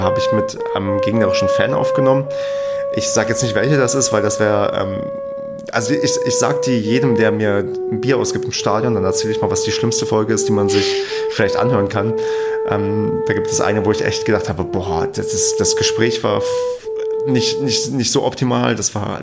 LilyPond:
\new Staff \with { instrumentName = "horn" } { \time 4/4 \tempo 4 = 107 c''4 ais'8 c''8 cis''4 c''4 | cis''1~ | cis''2~ cis''16 b'4.~ b'16~ | b'16 ais'4 fis'2 a'8.~ |
a'2~ a'16 g'4. a'16~ | a'16 b'4 a'2~ a'8.~ | a'2 f'8 g'8 a'4~ | a'4 b'4 a'2 | }